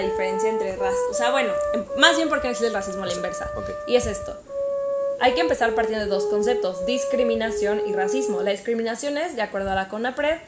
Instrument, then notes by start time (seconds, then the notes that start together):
horn
0.00 A4
0.76 B4
1.11 D5
1.86 C#5
2.23 D5
4.46 C#5
5.18 B4
5.58 A4
5.93 G#4
6.69 C#5
7.40 G#4